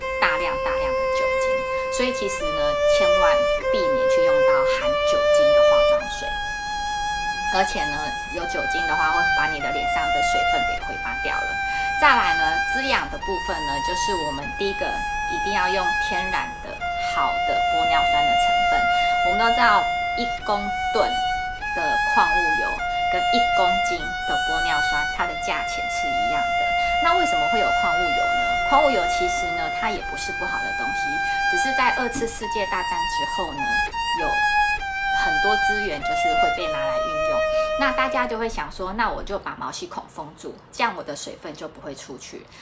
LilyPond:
\new Staff \with { instrumentName = "violin" } { \time 4/4 \tempo 4 = 50 c''2 d''4 c''4 | d''4 gis''2 g''4 | f''4 g''2 ais''4 | gis''2 f''2~ |
f''4 fis''4 gis''4 f''4 | fis''4 f''2.~ | f''4 g''2 ais''4 | gis''16 ais''16 gis''8 g''4 f''8 dis''4. | }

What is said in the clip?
大量大量的酒精。所以其实呢，千万避免去用到含酒精的化妆水。而且呢，有酒精的话会把你的脸上的水分给挥发掉了。再来呢，滋养的部分呢，就是我们第一个一定要用天然的好的玻尿酸的成分。我们都知道，一公吨的矿物油跟一公斤的玻尿酸，它的价钱是一样的。那为什么会有矿物油呢？矿物油其实呢，它也不是不好的东西，只是在二次世界大战之后呢，有。很多资源就是会被拿来运用。那大家就会想说，那我就把毛细孔封住，这样我的水分就不会出去。